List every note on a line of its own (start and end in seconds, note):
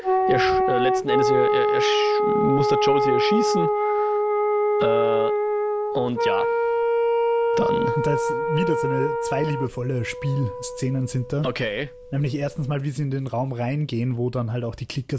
0.00 1.02 F#4
1.02 6.11 G#4
6.15 9.69 A#4
9.69 12.73 B4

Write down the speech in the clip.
äh, letzten Endes er, er, ersch- muss der Joel sie erschießen. Äh, und ja, dann. Und da ist wieder so eine zwei liebevolle Spielszenen sind da. Okay. Nämlich erstens mal, wie sie in den Raum reingehen, wo dann halt auch die Klicker